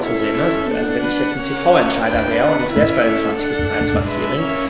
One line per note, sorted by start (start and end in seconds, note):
0.00 0.70 C#4
0.00 0.67 E4
0.00 1.01 A4
0.00 0.70 E5
0.70 1.36 D4
0.70 2.04 F#5
1.01 1.34 B4
1.36 2.02 A#3
1.36 2.03 C#4
1.36 2.03 C#5
2.02 2.69 B3
2.02 2.68 D4
2.02 3.04 B4
2.02 2.37 G5
2.40 2.69 F#5
2.68 3.35 C#4
2.68 3.35 E4
2.68 3.35 E5
3.04 4.04 A4
3.35 4.02 D4
3.35 4.38 D4
3.35 4.02 F#5
4.04 4.35 G#3
4.04 4.36 B4
4.04 4.69 E5
4.35 4.68 A#3
4.35 4.69 C#4
4.35 4.69 C#5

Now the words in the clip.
zu sehen. Ne? Also wenn ich jetzt ein TV-Entscheider wäre und ich säße bei den 20- bis 23-Jährigen